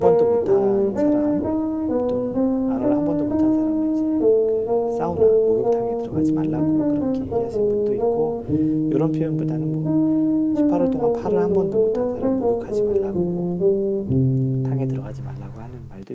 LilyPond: \new Staff \with { instrumentName = "tuba" } { \time 4/4 \tempo 4 = 128 ais4 g4 d'4 dis'4 | b4 c'4 d'4 dis'4~ | dis'4 a4 ais4 a4 | ais4 dis4 dis'8 d'8 c'8 ais8 |
gis4 ais4 dis2~ | dis4 dis'4. d'8 c'8 ais8 | gis8 g8 a8 b8 c'8 ais8 gis8 g8 | f4 g4 c2 | }